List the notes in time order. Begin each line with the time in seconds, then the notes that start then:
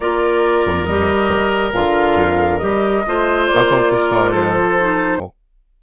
0.00 A#3 F4 A#4 D5
0.84 G3 G4 D#5
1.72 D3 F4 F5
2.58 G3 G4 D#5
3.06 A3 F4 C5
3.46 A#3 D5
3.93 A#4
4.30 F3 A4 C5
4.80 D#4